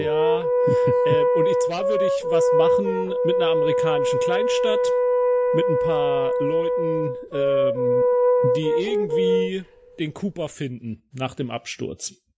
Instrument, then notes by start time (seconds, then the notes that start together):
horn
0.00 A#4
0.39 B4
1.76 C#5
2.21 B4
2.84 A#4
3.07 B4
7.31 C#5
7.74 B4
8.62 A#4
8.86 G#4
9.09 A#4